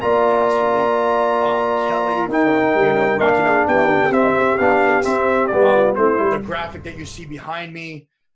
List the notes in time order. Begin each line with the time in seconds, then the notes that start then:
0.00 A#3 F4 D5 A#5
2.27 D#4 A#4 G5
2.74 G3
3.19 A#3 D4 F5
3.44 G#4
3.66 B3 G4 G5
4.10 C4 E5
4.58 B3 D4 F5
5.03 C4 E5
5.47 G3 B3 D5
5.73 F4
5.95 A3 C4 E4 C5
6.17 G3 E4